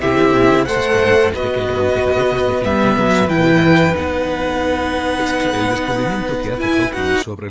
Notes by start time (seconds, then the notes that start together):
0.00 C4 E4 G4 E5
0.65 A3 A4 C5 F#5
1.34 B3 F#4 B4 D#5
2.62 G3 B3 E5
2.97 F#3
3.28 E3 E4 G5
3.93 B3 D#4 F#5
6.57 E4 G#5
6.92 D#4 F#4 F#5